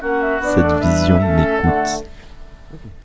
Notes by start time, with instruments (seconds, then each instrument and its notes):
0.00 bassoon A#3, clarinet C#4, oboe F#4, flute F#5
0.21 flute E5
0.39 bassoon B3, clarinet D4, flute D5
0.61 bassoon A3
0.80 bassoon G3, oboe B4, flute E5
1.21 bassoon A3, clarinet C#4, oboe A4
1.60 bassoon D3, clarinet A3, flute F#5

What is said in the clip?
Cette vision m'écoute.